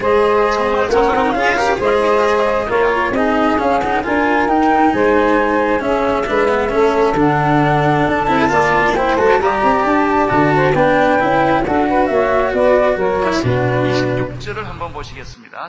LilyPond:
<<
  \new Staff \with { instrumentName = "flute" } { \time 4/4 \tempo 4 = 134 dis''2 fis''4 f''4 | dis''2 cis''4 dis''4 | f''8 fis''8 gis''4 g''4 gis''4~ | gis''4 e''2. |
fis''2 a''2 | g''8 a''8 ais''4 a''2 | g''2 fis''4 e''4 | d''4 cis''4 b'2 | }
  \new Staff \with { instrumentName = "saxophone" } { \time 4/4 c''2 ais'4 gis'8 ais'8 | c''2 ais'4 gis'4~ | gis'4 ais'2 c''4~ | c''4 gis'4 b'4 a'4~ |
a'2. d''4 | c''4 d''2~ d''8 c''8 | b'2 a'8 b'8 cis''4 | b'4 ais'4 fis'2 | }
  \new Staff \with { instrumentName = "cello" } { \time 4/4 gis'2 cis'8 dis'8 f'8 g'8 | gis'2 f'4 dis'4 | cis'8 dis'8 f'4 dis'2~ | dis'4 cis'4 d'8 b8 cis'4 |
d'2~ d'8 e'8 f'4 | e'8 fis'8 g'2 fis'4 | d'4 e'4 fis'2~ | fis'4. e'8 d'2 | }
  \new Staff \with { instrumentName = "tuba" } { \time 4/4 gis2 ais8 c'8 cis'4 | gis2 ais4 c'4 | cis'4 d'4 dis'4 gis4~ | gis4 cis'4 gis4 a4 |
d2 d'8 c'8 ais4~ | ais8 a8 g8 c'8 d'4 d4 | b4 cis'4 d'4 ais4 | b4 fis4 b,2 | }
>>